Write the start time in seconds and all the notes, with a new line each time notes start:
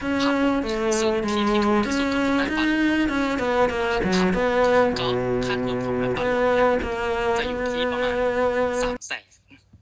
0.01 C#4
0.62 A3
1.23 G#3
1.84 C#4
2.48 D#4
3.08 C#4
3.39 B3
3.69 A#3
4.03 F#3
4.33 B3
4.92 B2
6.16 B3
6.82 A#3
7.43 B3